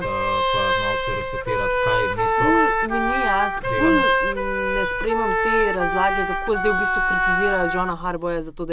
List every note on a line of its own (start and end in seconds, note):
0.00 1.45 C5
1.45 2.16 B4
2.16 2.88 A4
2.88 3.61 G4
3.62 4.35 C5
4.35 5.07 B4
5.08 5.78 A4
5.78 6.50 G4
6.52 7.93 F#4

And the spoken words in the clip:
ja. pa malo se resetirati, kaj mi sploh. Ful mi ni jaz, ful delamo. mm, ne sprejemam te razlage, kako zdaj v bistvu kritizirajo Johna Harboja za to, da